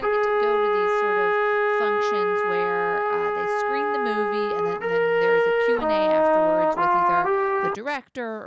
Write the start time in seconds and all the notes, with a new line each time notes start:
0.01 G#4
4.81 A#4
5.80 D#4
6.77 F4
7.24 G4